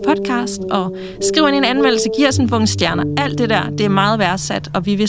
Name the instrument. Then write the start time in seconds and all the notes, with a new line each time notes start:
tuba
0.00 G3
0.57 F#3
1.19 G3
1.74 A3
2.30 G2
2.90 D3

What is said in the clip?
podcast. Og skriv ind en anmeldelse, giv os en bunke stjerner. Alt det der, det er meget værdsat, og vi vil